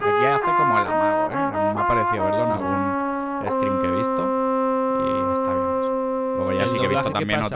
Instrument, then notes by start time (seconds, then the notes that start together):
trombone
0.00 G#4
0.42 F4
0.87 D#4
1.32 C#4
1.53 D#4
1.77 F4
2.17 D#4
2.59 C#4
3.48 C4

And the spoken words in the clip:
Aquí hace como el amago, ¿eh? Me ha parecido verlo Mm. en algún stream que he visto y está bien eso. Luego ya El sí que he visto doblaje, ¿qué también pasa?